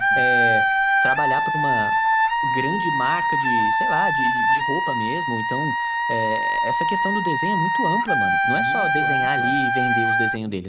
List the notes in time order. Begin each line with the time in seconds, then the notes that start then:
0.00 G5
1.15 A5
2.29 A#5
3.44 A5
4.59 A#5
8.07 G5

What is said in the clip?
é, trabalhar para uma grande marca de, sei lá, de, de roupa mesmo. Então, é, essa questão do desenho é muito ampla, mano. Não é muito só desenhar ampla. ali e vender os desenhos dele.